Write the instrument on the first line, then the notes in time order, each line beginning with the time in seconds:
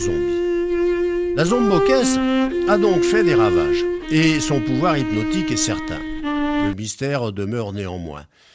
viola
0.00 F4
1.48 G4
2.00 C4
2.50 F4
4.01 D#4
6.22 D4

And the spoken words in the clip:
zombies. La zombokesse a donc fait des ravages, et son pouvoir hypnotique est certain. Le mystère demeure néanmoins,